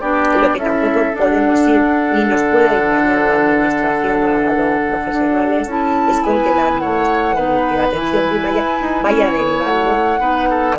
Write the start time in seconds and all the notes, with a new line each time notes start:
0.00 B3 D4 G4 D5
0.56 C#4 E4 A4 E5
1.13 D4 F#5
2.28 D3
5.12 D4
5.65 C#4 E4 A5
6.23 B3 B4 G#5
6.78 A3 C#5 F#5
7.35 B3 D#4 B4
7.92 E3 E4 G#5
8.51 E4
8.81 D#4
9.04 C#4 C#5
9.36 B3
9.63 A3 F#5
10.19 B3 D#4 B4
10.49 A4